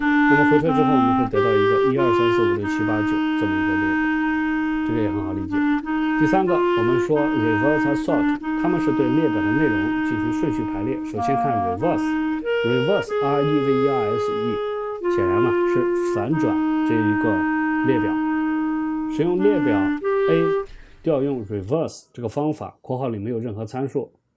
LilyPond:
\new Staff \with { instrumentName = "clarinet" } { \time 4/4 \tempo 4 = 93 d'4 c'4 g'4 f'4 | dis'1~ | dis'8 d'8 dis'4 f'4 dis'4~ | dis'8 d'8 dis'2.~ |
dis'4~ dis'16 ais4 dis'4 ais'8.~ | ais'16 gis'2. f'8.~ | f'4~ f'16 dis'2~ dis'8.~ | dis'2 d'4 g'4 | }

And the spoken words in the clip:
那么回车之后我们会得到一个一二三四五六七八九这么一个列表，这个也很好理解。第三个，我们说 reverse a sort，他们是对列表的内容进行顺序排列。首先看 reverse，reverse r e v e r s e，显然嘛是反转这一个列表。使用列表 A 调用 reverse 这个方法，括号里没有任何参数，